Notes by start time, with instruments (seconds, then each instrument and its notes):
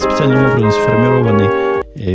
0.00 tuba G#3, trombone C4, horn D#4, trumpet G#4
0.28 trombone C#4, trumpet A#4
0.61 trombone D#4, horn G#4, trumpet C5
1.21 tuba A#3, trombone C#4, horn G4, trumpet C#5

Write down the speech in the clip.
Специальным образом сформированный э,